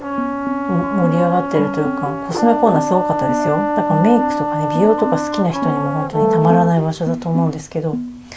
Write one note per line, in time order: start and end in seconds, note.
0.00 2.34 C#4
2.36 5.49 D4
5.51 6.11 C#4
6.11 6.73 A3